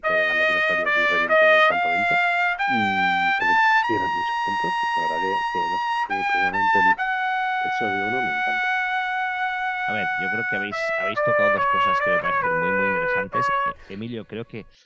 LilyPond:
\new Staff \with { instrumentName = "trumpet" } { \time 4/4 \tempo 4 = 140 dis''2 d''4 dis''4 | f''2 g''2 | a''4 ais''2.~ | ais''2~ ais''16 g''4 a''8.~ |
a''16 fis''2.~ fis''8.~ | fis''1~ | fis''4 e''4 d''4 cis''4 | d''8 cis''8 b'2 cis''4 | }